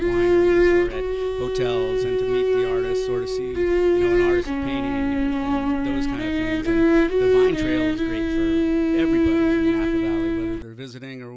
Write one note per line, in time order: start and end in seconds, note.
0.00 0.88 F4
0.91 3.55 F#4
3.55 4.43 F4
4.45 6.18 C#4
6.18 6.62 D#4
6.65 7.09 E4
7.09 7.52 F#4
7.52 7.96 D#4
7.96 10.61 E4